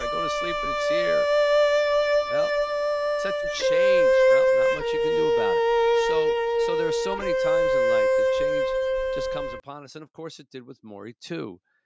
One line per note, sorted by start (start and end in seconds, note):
0.00 3.59 D5
3.61 4.79 C5
4.79 7.19 A#4
7.21 9.60 C5